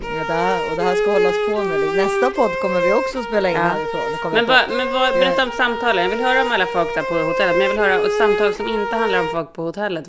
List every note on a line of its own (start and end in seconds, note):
0.01 0.78 A#4
0.78 1.55 G#4
1.55 2.33 G4
2.34 3.12 C5
3.15 4.68 A#4
4.68 5.45 C5
5.45 7.00 A#4
7.00 7.77 C5
7.77 8.55 G#4
8.58 9.36 A#4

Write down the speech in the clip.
det här, och det här ska hållas på med. Nästa podd kommer vi också spela in Ja. härifrån. Men, vad, men vad, berätta om samtalen. Jag vill höra om alla folk där på hotellet. Men jag vill höra ett samtal som inte handlar om folk på hotellet.